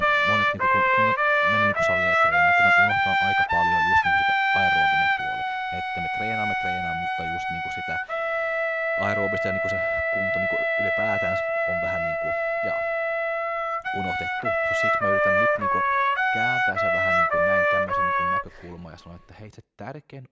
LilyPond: \new Staff \with { instrumentName = "trumpet" } { \time 4/4 \tempo 4 = 104 d''4 c''4 d''4 e''4 | f''4 g''4 a''4 g''4~ | g''4 fis''2.~ | fis''2 e''2~ |
e''1~ | e''1 | fis''4 e''4 d''4 cis''4 | fis''4 e''4 d''4 cis''4 | }